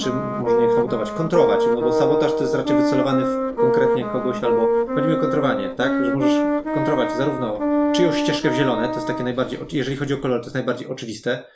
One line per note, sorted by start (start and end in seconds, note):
0.00 0.43 G#3
0.43 0.85 A#3
0.85 1.30 G#3
1.32 1.77 A#3
1.78 2.64 D#3
2.64 3.08 D4
3.08 3.52 C4
3.56 3.99 A#3
3.99 4.42 G#3
4.42 4.86 A#3
4.86 5.75 C4
5.78 6.18 C#4
6.18 6.62 D4
6.64 7.53 D#4
7.58 8.41 D4
8.41 9.30 D#4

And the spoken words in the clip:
czy może nie sabotować, kontrować, no bo sabotaż to jest raczej wycelowany w konkretnie kogoś albo chodzi mi o kontrowanie, tak, że możesz kontrować zarówno czyjąś ścieżkę w zielone, to jest takie najbardziej, jeżeli chodzi o kolor, to jest najbardziej oczywiste.